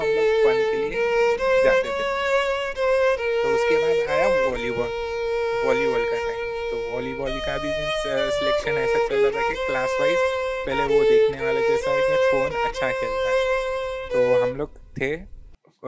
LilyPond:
\new Staff \with { instrumentName = "violin" } { \time 4/4 \tempo 4 = 132 a'2 ais'4 c''4 | cis''2 c''4 ais'4~ | ais'4 c''4 ais'2~ | ais'1 |
dis''2 d''4 ais'4 | gis'8 ais'8 c''2~ c''8 ais'8 | a'4 ais'4 c''4. ais'8 | c''2. b'4 | }